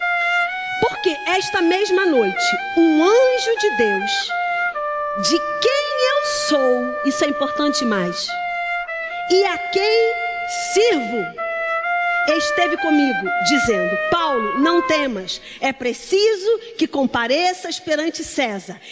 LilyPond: \new Staff \with { instrumentName = "trumpet" } { \time 4/4 \tempo 4 = 127 f''4 fis''4 gis''2~ | gis''8 g''8 f''8 g''2 gis''8~ | gis''8 g''8 f''4 d''2~ | d''1~ |
d''4. f''4~ f''16 e''8 f''8.~ | f''1 | e''4 f''4 d''4 g''4 | f''4 dis''4 cis''4 c''4 | }